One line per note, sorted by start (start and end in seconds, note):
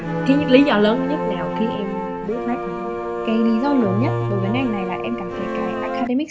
0.00 0.76 E3
0.00 0.79 D4
0.00 0.75 G#4
0.00 0.76 B4
0.75 2.28 F3
0.75 2.30 C4
0.75 2.27 A4
0.75 2.28 A4
2.28 3.80 A#3
2.28 5.30 A#3
2.28 6.07 F4
2.28 5.72 D5
3.82 4.58 A#2
4.58 5.34 A#3
5.30 6.07 A3
5.30 6.06 C4
5.72 5.88 D#5
5.88 6.07 F5